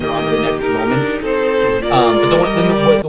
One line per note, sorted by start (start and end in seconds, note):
0.00 0.60 D#3
0.00 0.62 A#3
0.00 1.21 G4
0.00 0.59 D#5
0.60 0.90 D#4
0.60 1.81 D#4
0.60 1.21 A#4
0.90 1.20 D4
1.21 1.82 C4
1.21 1.82 A4
1.21 1.81 C5
1.81 2.12 A#3
1.81 2.41 F4
1.81 3.02 A#4
1.81 2.42 D5
2.12 2.43 G#3
2.42 3.02 G3
2.42 3.02 G4
2.42 2.71 D#5
2.71 3.02 D5